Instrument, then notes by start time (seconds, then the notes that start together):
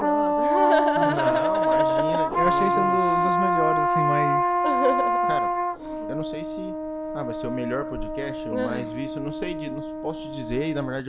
trombone
0.00 D4
1.15 D#4
2.33 F4
5.77 D#4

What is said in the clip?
melosa. Não, imagina. Eu achei um do, dos melhores, assim, mais. Cara, eu não sei se. Ah, vai ser o melhor podcast, o mais visto. Não sei, de, não posso te dizer, e na verdade